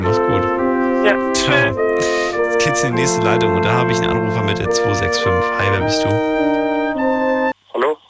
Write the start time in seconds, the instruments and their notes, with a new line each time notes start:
0.00 tuba A3, trombone C4, horn F4, trumpet A4
0.29 tuba A#3
0.58 tuba C4, trumpet G4
1.20 horn E4
1.75 tuba A3, horn F4, trumpet D#5
2.32 trombone A#3, tuba A#3, trumpet D5
2.90 tuba F3, trombone A3, trumpet C5
4.64 trombone A#3, tuba A#3, trumpet D5
5.21 trombone F4, horn A#4
5.79 trombone D#4, tuba D#4, trumpet G5
6.36 tuba D4
6.94 tuba C4, horn C5, trumpet A5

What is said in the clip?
Mach's gut. Ja. Ciao. Jetzt geht's in die nächste Leitung und da habe ich einen Anrufer mit der 265. Hi, wer bist du? Hallo?